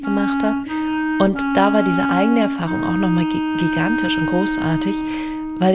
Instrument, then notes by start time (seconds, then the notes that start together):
clarinet
0.00 C#4
0.65 D#4
1.31 C#4
2.63 D#4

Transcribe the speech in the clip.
gemacht habe. Und da war diese eigene Erfahrung auch nochmal gigantisch und großartig, weil